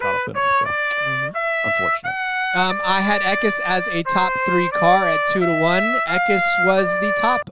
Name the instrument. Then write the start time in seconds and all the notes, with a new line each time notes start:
trumpet
0.00 B4
0.34 C#5
0.64 D5
1.34 E5
2.03 F#5
2.68 D5
4.04 C5
4.71 D5
5.40 E5
6.07 F5
6.77 D5